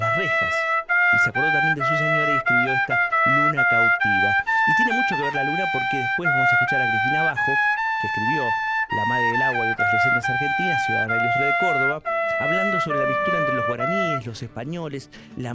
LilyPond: \new Staff \with { instrumentName = "trumpet" } { \time 4/4 \tempo 4 = 135 e''2 f''4 g''4 | e''4. f''8 g''8 f''8 e''4 | f''4 g''4 a''4 g''8 a''16 ais''16 | g''2 f''4 g''4~ |
g''8 gis''4 a''2~ a''8 | ais''4 a''8 g''8 f''4 g''4~ | g''4 f''2 e''4~ | e''4 d''2 e''4 | }